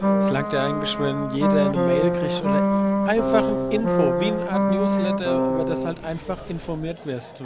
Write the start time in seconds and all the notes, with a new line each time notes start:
0.00 G3
0.34 G#3
1.39 G3
1.73 F3
2.42 G3
3.15 C3
3.82 F3
4.50 G3
5.22 C3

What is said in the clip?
Es langt ja eigentlich, wenn jeder eine Mail kriegt oder einfach ein Info, wie eine Art Newsletter, aber dass halt einfach informiert wirst.